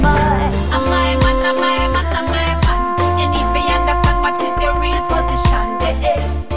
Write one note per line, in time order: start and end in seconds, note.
0.00 0.66 G3
0.70 2.01 C4
2.01 2.65 E4
2.65 5.91 F4